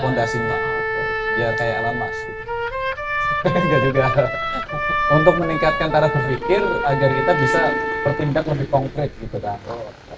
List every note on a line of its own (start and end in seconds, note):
0.00 2.46 A4
2.46 2.70 A#4
2.70 2.95 C5
2.96 3.45 D5
3.45 3.93 C5
3.93 4.16 D5
4.16 4.66 E5
4.67 5.41 D5
5.41 5.89 C#5
5.89 6.38 A4
6.40 6.88 A#4
6.88 8.35 A4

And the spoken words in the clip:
fondasinya, Heeh. gitu. biar kayak Elon Musk. Gitu. Enggak juga. Untuk meningkatkan cara berpikir agar kita bisa bertindak lebih konkret gitu kan.